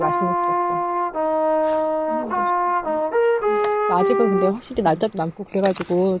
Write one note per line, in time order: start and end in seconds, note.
0.00 1.13 F4
1.13 2.27 D#4
2.30 2.84 F4
2.84 3.11 D#4
3.11 3.40 A#4
3.41 3.97 G#4
3.97 4.54 G4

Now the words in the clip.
말씀을 드렸죠. 선물도 사고요. 아직은 근데 확실히 날짜도 남고 그래가지고